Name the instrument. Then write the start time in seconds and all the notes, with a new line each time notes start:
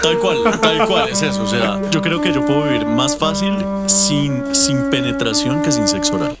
bassoon
0.00 A#3
0.56 A3
1.10 G3
2.13 D4
3.19 G3
4.24 C#4
5.29 D4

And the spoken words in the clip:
Tal cual, tal cual es eso. O sea, yo creo que yo puedo vivir más fácil sin, sin penetración que sin sexo oral.